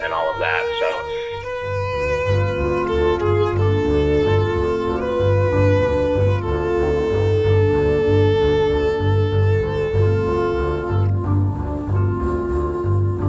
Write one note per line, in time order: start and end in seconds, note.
0.00 1.43 A#4
1.43 2.86 B4
2.87 3.20 A4
3.20 3.56 G#4
3.57 4.99 A4
4.99 6.41 B4
6.41 11.05 A4